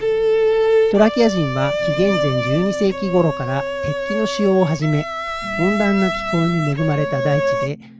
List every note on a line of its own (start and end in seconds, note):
0.00 0.95 A4
0.95 2.89 D5
2.91 4.80 C#5
4.80 6.74 E5
6.76 7.69 C#5